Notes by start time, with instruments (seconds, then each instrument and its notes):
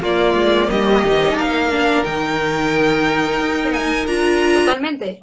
0.00 cello A#3, viola A#3, violin F4 D5
0.34 cello G#3
0.70 cello G3, violin G4 D#5
1.04 cello D#3, viola D#4
1.35 cello A#3, violin A#4 F5
1.71 viola D4
2.04 cello D#3, viola D#4, violin G5
3.39 cello D#4
3.72 violin G#5
4.06 cello D4, viola F4, violin A#5